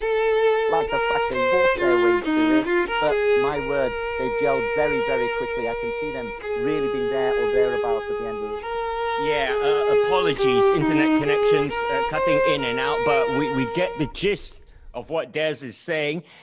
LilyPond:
\new Staff \with { instrumentName = "violin" } { \time 4/4 \tempo 4 = 136 a'2 ais'4 c''4 | f'4 dis'4 f'8 ais'8 gis'4 | ais'1~ | ais'2~ ais'8 gis'4.~ |
gis'2.~ gis'8 ais'8~ | ais'4. gis'2 g'8~ | g'8 dis'4 gis'4 ais'4 c''8~ | c''8 ais'2.~ ais'8 | }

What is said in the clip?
like the fact they fought their way to it. But my word, they've gelled very, very quickly. I can see them really being there or thereabouts at the end of. Yeah, uh, apologies, internet connections uh, cutting in and out, but we, we get the gist of what Des is saying.